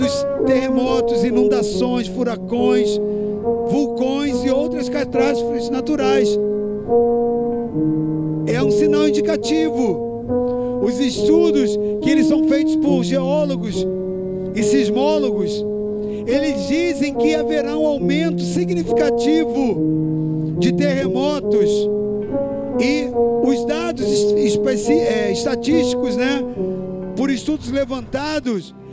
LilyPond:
\new Staff \with { instrumentName = "tuba" } { \time 4/4 \tempo 4 = 70 cis'8 c'8 ais8 gis8 fis4 gis4 | ais4 b4 ais4 gis4 | ais4 dis4 gis4 ais4 | b4 gis4 dis'4 f4 |
fis4 gis2 cis'4 | ais4 f4 ais4 dis4 | f8 fis8 gis4 cis'8 b8 ais4 | gis4 ais4 b4 fis4 | }